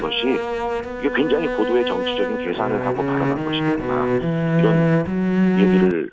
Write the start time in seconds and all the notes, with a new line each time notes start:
0.00 A#3
0.84 B3
2.56 B2
2.95 C#3
3.36 D#3
3.79 B2
4.21 E3
5.06 F#3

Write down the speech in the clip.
것이 이게 굉장히 고도의 정치적인 계산을 하고 발언한 것이겠구나 이런 얘기를